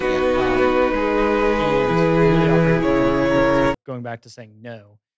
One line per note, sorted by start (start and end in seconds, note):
0.00 0.92 B3
0.00 1.87 D#4
0.00 0.93 F#4
0.00 2.80 B4
0.92 1.85 G#3
0.92 3.29 G#4
1.87 2.83 E3
1.87 3.74 E4
2.82 3.74 C#3
2.82 3.74 C#5
3.29 3.74 A#4